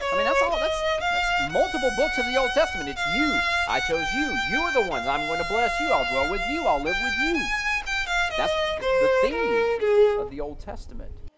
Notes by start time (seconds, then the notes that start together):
0.00 C#5
0.51 D#5
1.00 F5
1.49 F#5
2.96 F5
3.68 F#5
3.93 G5
4.90 F5
6.85 G5
7.33 G#5
7.86 G5
8.06 F5
8.30 D#5
8.81 C5
9.30 A#4
9.79 G#4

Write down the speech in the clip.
I mean, that's all, that's that's multiple books of the Old Testament. It's you. I chose you. You are the ones. I'm going to bless you. I'll dwell with you. I'll live with you. That's the theme of the Old Testament.